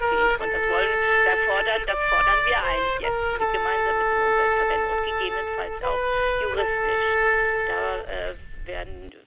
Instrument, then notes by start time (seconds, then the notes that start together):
oboe
0.00 A#4
0.39 A4
1.87 D5
2.62 C5
3.02 A#4
3.39 A4
5.82 B4
6.57 A4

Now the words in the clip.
ziehen. Und das wollen, da fordern, das fordern wir ein jetzt mit, gemeinsam mit den Umweltverbänden und gegebenenfalls auch juristisch. Da äh, werden,